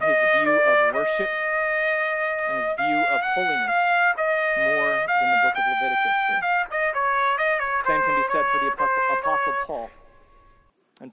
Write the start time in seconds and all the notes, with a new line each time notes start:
0.00 D#5
0.45 D5
0.93 D#5
2.77 F5
3.22 F#5
3.68 F5
4.17 D#5
5.07 F5
5.54 G5
6.42 F5
6.70 D#5
6.93 C#5
7.38 D#5
7.59 C#5
7.85 C5
8.28 C#5
8.78 C5
9.22 C#5